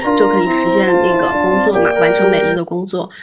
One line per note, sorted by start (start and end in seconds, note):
0.00 0.44 D4
0.00 0.45 F4
0.00 0.45 A#4
0.00 0.86 A#5
0.44 0.87 C4
0.44 0.86 E4
0.44 1.31 C5
0.86 1.07 F4
0.86 1.71 F4
0.86 1.72 A5
1.09 1.31 E4
1.31 1.50 D4
1.31 2.57 D5
1.50 1.72 C4
1.71 2.17 A#3
1.71 1.92 G4
1.71 2.57 G5
1.95 2.57 A#4
2.17 2.57 G3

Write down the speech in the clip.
就可以实现那个工作嘛，完成每日的工作。